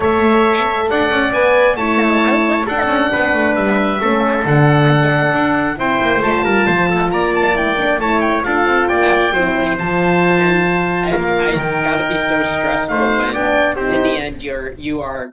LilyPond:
<<
  \new Staff \with { instrumentName = "oboe" } { \time 4/4 \tempo 4 = 135 e''2 fis''4 gis''4 | a''2 fis''2 | e''2 fis''2~ | fis''4 g''4 a''2 |
ais''8 a''8 g''4 a''8 g''8 f''4 | g''2 a''2~ | a''4 f''4 g''2~ | g''4 f''4 g''4 c''4 | }
  \new Staff \with { instrumentName = "trumpet" } { \time 4/4 cis''2 d''2 | cis''2 a'4 b'4~ | b'4 a'2.~ | a'4 c''4. ais'8 c''8 a'8 |
d''2 cis''4 a'4 | d''4 c''2.~ | c''4 ais'2.~ | ais'4 c''4 d''4 g'4 | }
  \new Staff \with { instrumentName = "horn" } { \time 4/4 a'2. b'4 | e'2 d'2~ | d'4 cis'4 d'2~ | d'4 e'4 f'2~ |
f'4 e'8 d'8 e'4 f'4~ | f'4 e'4 f'2~ | f'2 dis'2~ | dis'2 d'4 dis'4 | }
  \new Staff \with { instrumentName = "double bass" } { \time 4/4 a2 d'8 cis'8 b4 | a2 d'8 cis'8 b8 a8 | g4 a4 d2 | d'4 c'8 ais8 a8 g8 f4 |
ais2 a4 d'8 c'8 | ais4 c'4 f2~ | f4 ais4 dis2 | dis'4 a4 b4 c'4 | }
>>